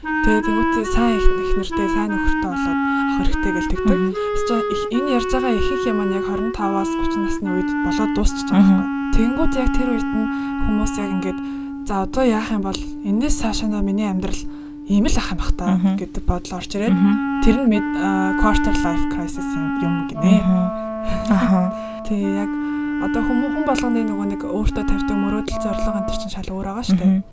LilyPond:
\new Staff \with { instrumentName = "clarinet" } { \time 4/4 \tempo 4 = 73 dis'8 e'8 fis'4 e'8 dis'8 cis'4 | dis'8 fis'8 gis'4 fis'2 | e'4 d'4 cis'2~ | cis'2~ cis'8 d'4.~ |
d'1~ | d'8 cis'4 d'2 cis'8~ | cis'8 a2~ a8 d'4~ | d'2 cis'4 a4 | }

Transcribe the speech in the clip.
Тэгээ тэнгуүтээ сайн их нэртэй сайн нөхөртэй болоод авах хэрэгтэй гэж тэгдэг. Эсвэл энэ ярьж байгаа ихэнх юм нь яг 25-аас 30 насны үед болоод дуусчих байгаа байхгүй. Тэнгүүд яг тэр үед нь хүмүүс яг ингээд за одоо яах юм бол энэс цаашаа миний амьдрал ийм л ах юм бах та гэдэг бодол орж ирээд тэр нь quarter life crisis юм гинэ. Аха. Тий яг одоо хүмүүс хүн болгоны нөгөө нэг өөртөө тавьдаг мөрөөдөл зорилго энэ чинь шал өөр байгаа шүү дээ.